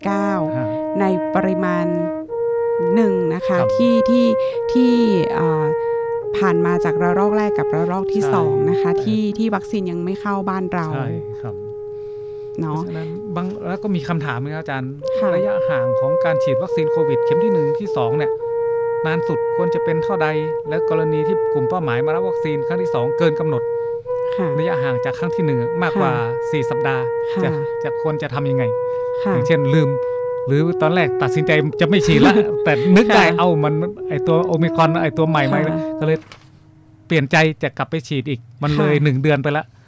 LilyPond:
\new Staff \with { instrumentName = "horn" } { \time 4/4 \tempo 4 = 53 dis'2 ais'4 c''4 | ais'4. gis'4. g'4 | gis'1~ | gis'4~ gis'16 c''4. ais'4 a'16~ |
a'16 ais'2 a'4 ais'8.~ | ais'4~ ais'16 b'4 ais'4.~ ais'16~ | ais'4 b'2 fis'4 | gis'2 fis'8 e'8 dis'4 | }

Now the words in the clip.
-19 ฮะ ในปริมาณหนึ่งนะคะครับที่ที่ที่อ่าผ่านมาจากระลอกแรกกับระลอกที่ใช่สองนะคะแต่ที่ที่วัคซีนยังไม่เข้าบ้านเราใช่ครับเนาะเพราะฉะนั้นบางแล้วก็มีคำถามนะครับอาจารย์ค่ะระยะห่างของการฉีดวัคซีนโควิด เข็มที่หนึ่งที่สองเนี่ยนานสุดควรจะเป็นเท่าใดและกรณีที่กลุ่มเป้าหมายมารับวัคซีนครั้งที่สองเกินกำหนด ค่ะระยะห่างจากครั้งที่หนึ่งมากกว่า 4 สัปดาห์ค่ะจะ จะควรจะทำยังไงค่ะอย่างเช่นลืมหรือตอนแรกตัดสินใจจะไม่ฉีดละแต่นึกได้ค่ะเอามันไอตัวโอมิครอนไอตัวใหม่มาค่ะก็เลยเปลี่ยนใจจะกลับไปฉีดอีกมันเลยค่ะหนึ่งเดือนไปละ